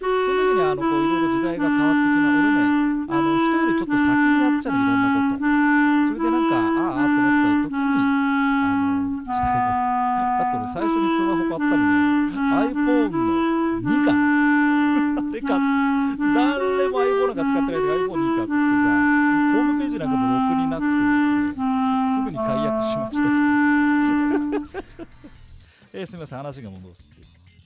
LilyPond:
\new Staff \with { instrumentName = "clarinet" } { \time 4/4 \tempo 4 = 78 fis'4 e'4 d'2 | e'4 d'4 cis'4 d'4 | e'4 d'4 cis'2 | b2 e'4 d'4 |
cis'8 d'8 e'4 d'2 | cis'4 d'8 fis'8 g'8 cis'8 fis'8 e'8 | d'2 c'4 d'4 | c'4 a4 d'2 | }